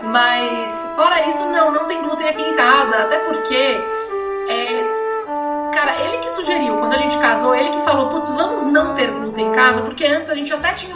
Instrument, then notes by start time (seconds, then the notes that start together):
trombone
0.00 E4
1.17 D4
1.75 E4
2.34 A4
4.08 G4
4.66 A4
5.25 D4
5.85 E4
6.43 D4
8.73 C#4
9.35 A3